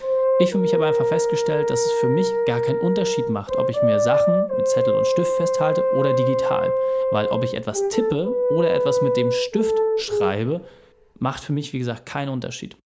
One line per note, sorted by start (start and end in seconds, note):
0.00 0.51 C5
0.51 3.43 A#4
3.47 3.73 C5
3.73 4.49 D5
4.49 7.67 C5
7.73 7.92 G4
7.92 8.18 A4
8.23 9.52 B4
9.52 10.05 A4
10.07 10.34 G#4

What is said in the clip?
Ich für mich habe einfach festgestellt, dass es für mich gar keinen Unterschied macht, ob ich mir Sachen mit Zettel und Stift festhalte oder digital. Weil ob ich etwas tippe oder etwas mit dem Stift schreibe, macht für mich, wie gesagt, keinen Unterschied.